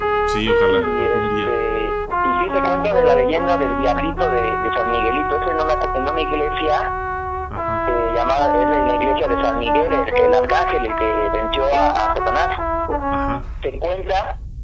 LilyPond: \new Staff \with { instrumentName = "trombone" } { \time 4/4 \tempo 4 = 143 gis'4 ais'4 gis'2~ | gis'4 f'4 cis'4 b4 | cis'2 fis'2~ | fis'1~ |
fis'2 e'2 | d'2 cis'4 d'8 cis'8 | b4 fis'4 e'2 | d'8 e'8 fis'4 e'8. d'16 cis'4 | }